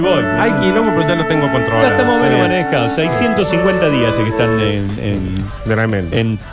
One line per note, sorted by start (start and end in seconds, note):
0.00 0.44 F#3
0.00 1.26 D4
0.00 0.44 A4
0.00 0.21 D5
0.21 1.71 E5
0.45 0.84 G3
0.45 0.84 B4
0.84 1.70 A3
0.84 2.98 A4
1.26 1.69 C#4
1.71 3.00 D3
1.71 2.57 D4
1.71 2.99 F#5
2.61 3.00 C#4
2.99 3.43 E3
2.99 3.43 B3
2.99 3.41 G#4
2.99 3.40 E5
3.40 3.87 F#4
3.40 3.84 A4
3.40 4.26 D5
3.46 3.86 F#3
3.85 4.29 G#3
3.85 4.72 E4
3.85 4.28 B4
4.29 4.74 A3
4.29 4.72 A4
4.29 4.71 C#5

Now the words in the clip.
voy. Hay quilombo, pero ya lo tengo controlado. Ya estamos Está menos bien. manejados. Hay Sí, 150 días que están en, en-